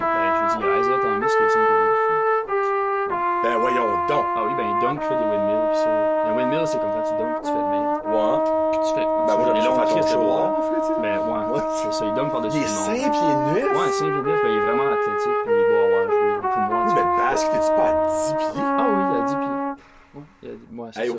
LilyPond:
\new Staff \with { instrumentName = "trombone" } { \time 4/4 \tempo 4 = 97 e'4 g'4 a'2 | g'4 f'2. | dis'1 | d'4 dis'2.~ |
dis'1~ | dis'4 d'4 g'4 gis'4~ | gis'4 ais'4 gis'8 fis'8 f'4 | dis'2 cis'2 | }